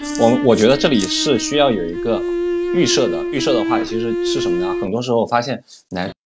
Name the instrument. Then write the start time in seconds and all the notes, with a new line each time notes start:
viola
0.00 D4
0.48 D#4
1.93 F4
3.37 E4
3.89 F4